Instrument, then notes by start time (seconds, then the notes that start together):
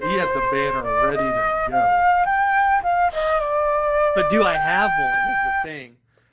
flute
0.00 C5
0.83 D5
1.13 D#5
1.70 F5
2.25 G5
2.82 F5
3.12 D#5
3.40 D5
4.52 G5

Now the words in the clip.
He had the banner ready to go. But do I have one? Is the thing.